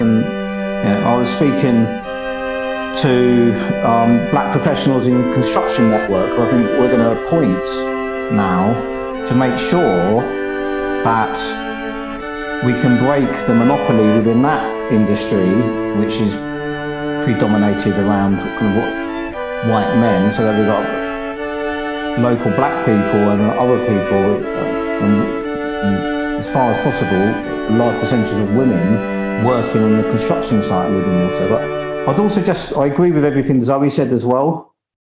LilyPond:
<<
  \new Staff \with { instrumentName = "violin" } { \time 4/4 \tempo 4 = 59 d''2 dis''4 d''4~ | d''4 c''4 d''4 e''4~ | e''4 fis''4 g''2 | fis''4 e''8 d''8 cis''2 |
fis''2 g''8. a''16 g''4~ | g''4 fis''4 e''4 d''4 | e''4 fis''4 g''4 fis''4 | e''2 d''2 | }
  \new Staff \with { instrumentName = "clarinet" } { \time 4/4 b'2 c''4 b'4~ | b'4 a'4 g'2~ | g'4 a'4 g'4 a'4~ | a'4 b'4 a'2~ |
a'2. d''4 | e''4 d''4 b'2 | a'2 b'4 fis'4 | b'4 a'2. | }
  \new Staff \with { instrumentName = "cello" } { \time 4/4 g'1~ | g'4 e'8 f'8 e'8 d'8 c'4~ | c'2 d'4 a4 | d'4 b4 e'2 |
d'2 e'4 b'4 | a'2 g'4 fis'4 | e'4 d'2.~ | d'4 cis'4 fis'2 | }
  \new Staff \with { instrumentName = "cello" } { \time 4/4 g2 c'4 g4~ | g4 a4 b4 c'4 | ais4 a4 b4 cis'4 | d'4 gis4 a4 a,4 |
d4 d'4 cis'4 b4 | cis'4 d'4 e'4 b4 | cis'4 d'4 b4 a4 | g4 a4 d2 | }
>>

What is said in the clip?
And you know, I was speaking to um, black professionals in construction network, who I think we're going to appoint now to make sure that we can break the monopoly within that industry, which is predominated around kind of white men, so that we've got local black people and other people, uh, and, and, as far as possible, a large percentage of women working on the construction site in Meridian Water. But I'd also just, I agree with everything Zoe said as well,